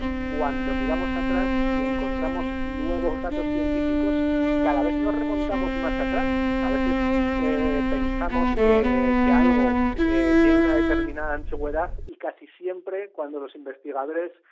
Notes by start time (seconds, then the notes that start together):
0.00 C4
3.30 D4
5.50 C4
8.30 B3
8.57 A3
8.82 B3
9.98 E4